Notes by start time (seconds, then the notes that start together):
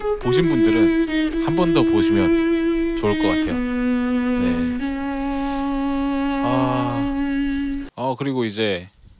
0.00 G#4
0.22 F#4
0.43 E4
1.07 D#4
1.33 E4
3.04 D#4
3.49 B3
4.79 C#4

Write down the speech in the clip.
보신 분들은 한 번 더 보시면 좋을 것 같아요. 네. 아, 어 그리고 이제